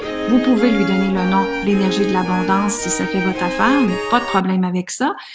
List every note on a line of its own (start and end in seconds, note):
0.00 0.58 C4
0.00 0.55 D#4
0.00 1.10 G#4
0.00 0.56 D#5
0.56 1.68 C#4
0.56 1.12 C#4
0.56 1.11 F5
1.12 1.67 A#3
1.12 1.70 A#4
1.12 1.67 G5
1.67 2.24 C4
1.67 2.23 D#4
1.67 2.23 G#4
1.67 2.77 G#5
2.23 2.78 A#3
2.23 2.78 D4
2.23 3.32 A#4
2.78 3.61 D#4
2.78 3.33 D#4
2.78 3.35 G5
3.32 3.57 C4
3.32 3.87 C5
3.32 3.87 G#5
3.57 3.84 G#3
3.57 4.17 G#4
3.87 4.40 D#4
3.87 4.40 C#5
3.87 4.40 A#5
4.17 4.40 G4